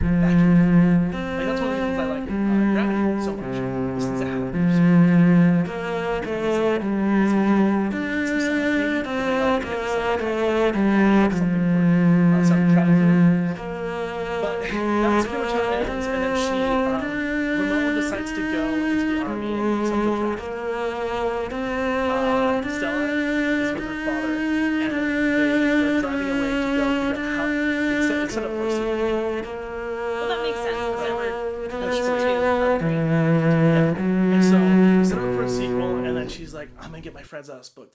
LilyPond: \new Staff \with { instrumentName = "cello" } { \time 4/4 \tempo 4 = 53 f4 c'4 g4 c4 | f4 ais8 a8 g4 d'4 | c'8 ais8 a8 g8 f2 | ais4 gis8 ais8 c'4 d'4 |
dis'4 gis4 ais4 c'4 | d'4 dis'4 d'4 cis'4 | d'4 a4 ais2 | b4 e4 fis4 b,4 | }